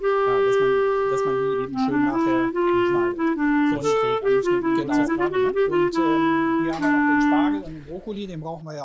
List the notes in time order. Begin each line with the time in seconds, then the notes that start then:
0.00 G4
1.70 C4
1.90 D4
2.11 E4
2.52 F4
3.15 E4
3.35 D4
3.80 A4
4.22 G4
4.43 F4
4.61 E4
4.87 D4
5.06 E4
5.18 F4
5.30 F#4
5.53 G4
5.69 F4
5.91 E4
6.77 D4